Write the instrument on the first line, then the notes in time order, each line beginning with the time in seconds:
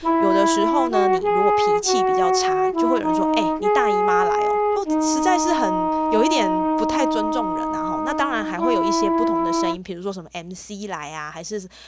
saxophone
0.02 E4
0.89 F#4
1.20 G#4
1.83 F#4
2.72 E4
3.00 D#4
3.59 G#4
4.81 D#4
8.54 E4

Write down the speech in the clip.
有的时候呢，你如果脾气比较差，就会有人说，哎，你大姨妈来哦，就实在是很有一点不太尊重人啊哈。那当然还会有一些不同的声音，比如说什么 MC 来啊，还是